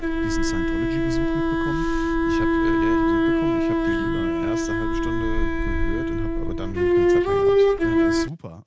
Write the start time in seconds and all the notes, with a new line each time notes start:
0.00 E4
6.75 F4
7.25 G4
7.78 E4